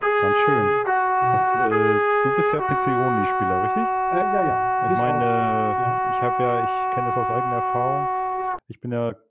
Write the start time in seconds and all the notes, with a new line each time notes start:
0.02 G#4
0.86 F#4
1.71 G#4
2.58 F#4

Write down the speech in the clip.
ganz schön. Was, äh, du bist ja PC-Only-Spieler, richtig? Äh, ja, ja. Ich Bis meine, auf, ja. ich habe ja, ich kenne das aus eigener Erfahrung. Ich bin ja